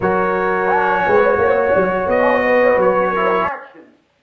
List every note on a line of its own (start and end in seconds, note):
0.00 1.05 F#3
0.00 3.15 F#4
0.00 1.04 A#4
0.00 2.09 C#5
1.05 1.37 G#3
1.05 1.40 B4
1.37 1.72 A#3
1.37 2.45 C#5
1.75 2.07 F#3
2.07 2.76 B3
2.07 2.79 D#5
2.45 3.10 B4
2.76 3.46 F#3
2.76 3.49 C#5
3.10 3.49 E4
3.10 3.45 A#4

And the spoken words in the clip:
How that he'll do it because of your peculiar actions.